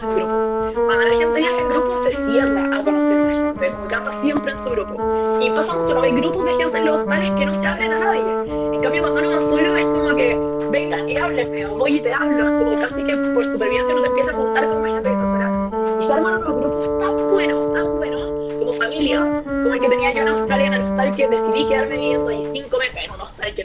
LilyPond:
\new Staff \with { instrumentName = "bassoon" } { \time 4/4 \tempo 4 = 85 a4 ais4 b4 cis'4 | d'4 gis2 a4 | e4 b8 a8 g4 a4 | d1~ |
d4~ d16 d'4 cis'4 b8.~ | b16 a4 g4 a4 d8.~ | d2. d'8 cis'8 | b8 a8 g4 a4 d4 | }